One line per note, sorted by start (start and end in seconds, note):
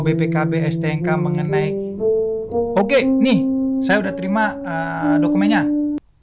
0.00 1.00 E3
1.00 1.47 F3
1.47 1.97 G3
1.99 2.49 A3
2.51 3.00 A#3
3.00 4.00 C4
4.00 5.00 C#4
5.00 5.98 D4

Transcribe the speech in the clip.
BPKB STNK mengenai Oke, nih, saya udah terima uh, dokumennya.